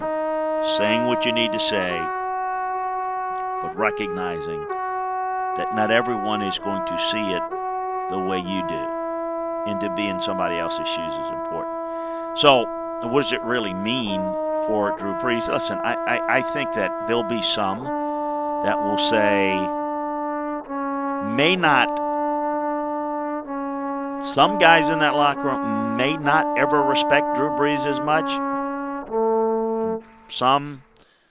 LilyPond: \new Staff \with { instrumentName = "trombone" } { \time 4/4 \tempo 4 = 64 dis'2 fis'2 | gis'4 fis'2 e'4 | fis'4 e'2.~ | e'2. dis'4 |
e'2. d'4~ | d'2 cis'4 d'4~ | d'4 cis'4 d'4 cis'4 | d'2 cis'4 a4 | }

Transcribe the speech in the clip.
saying what you need to say, but recognizing that not everyone is going to see it the way you do. And to be in somebody else's shoes is important. So, what does it really mean for Drew Brees? Listen, I, I, I think that there'll be some that will say, may not, some guys in that locker room may not ever respect Drew Brees as much. Some